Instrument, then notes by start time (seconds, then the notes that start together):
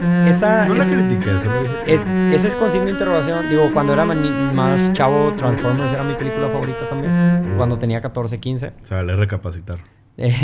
cello
0.00 F3
0.38 F#3
1.24 C#4
1.45 B3
1.65 A#3
1.87 G#3
2.06 F#3
2.46 B3
2.90 C#4
3.31 D#4
3.73 G#3
4.13 C#4
4.54 F#3
4.97 G#3
5.37 C#3
5.60 C#4
5.78 C4
5.97 A#3
6.21 A3
6.64 A#3
7.03 F3
7.45 A#2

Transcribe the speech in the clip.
esa... No la critiqué, solo dije que... Es, ese es con signo de interrogación. Digo, cuando era más chavo, Transformers era mi película favorita también cuando tenía 14, 15. O sea, le recapacitar.